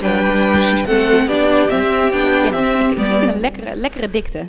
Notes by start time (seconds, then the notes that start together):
0.00 G3 D4 B4 G5
0.85 A3 C4 A4 F#5
1.26 B3 D4 G4 D5
1.69 C4 E5
2.11 B3 D4 G5
2.51 C4 E5
2.96 G3 B3 D5